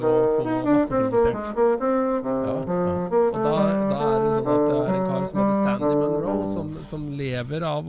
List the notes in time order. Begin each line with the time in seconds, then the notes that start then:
0.00 D#3
0.43 D#4
0.63 D4
0.90 C4
1.11 A#3
1.32 G#3
1.55 A#3
1.79 C4
2.22 C3
2.66 F3
3.09 A#3
3.32 A3
3.54 G3
3.97 A3
4.43 D3
4.86 F#3
5.34 G3
5.78 D3
6.22 G2